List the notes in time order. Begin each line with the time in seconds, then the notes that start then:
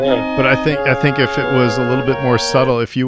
0.00 C4 D#4 G#5
0.08 D#5
0.69 C#4 G#4 C#5 F5
1.38 B3
2.04 A#3 A#4 G5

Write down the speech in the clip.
Yeah. But I think I think if it was a little bit more subtle, if you